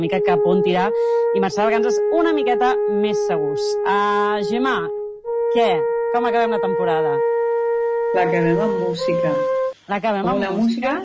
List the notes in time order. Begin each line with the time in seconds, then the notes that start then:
0.00 G#4
0.75 A#4
1.49 G#4
5.24 A#4
8.97 C5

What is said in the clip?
mica cap on tirar i marxar de vacances una miqueta més segurs. Uh, Gemma, què? Com acabem la temporada? L'acabem amb música. L'acabem amb una música?